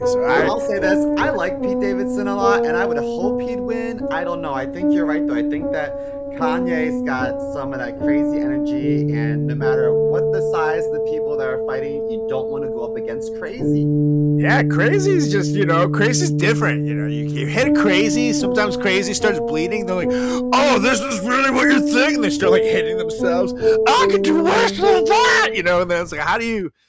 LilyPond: \new Staff \with { instrumentName = "tuba" } { \time 4/4 \tempo 4 = 75 b8 cis'8 d'8 cis'8 b4 ais4 | b4 cis'4 d'4 cis'4 | b4 cis'4 d'4 d4 | a1~ |
a4 d2.~ | d2 d'4 b4 | ais4 b4 cis'4 d'4 | a4 b8 a8 g4 a4 | }